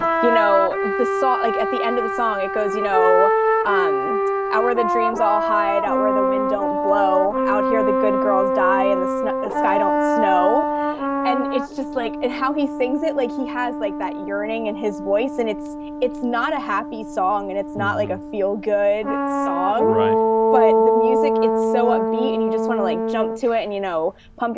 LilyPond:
\new Staff \with { instrumentName = "trombone" } { \time 4/4 \tempo 4 = 82 e'4 g'2. | a'4 g'4. f'8 e'4 | c'4 d'4 c'2~ | c'4 d'2 cis'4 |
d'1~ | d'1~ | d'2 cis'4 a4~ | a1 | }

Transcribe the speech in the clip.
you know the song like at the end of the song it goes you know um out where the dreams all hide out where the wind don't blow out here the good girls die and the, sn- the sky don't snow and it's just like and how he sings it like he has like that yearning in his voice and it's it's not a happy song and it's not like a feel good song. Right. but the music it's so upbeat and you just want to like jump to it and you know pump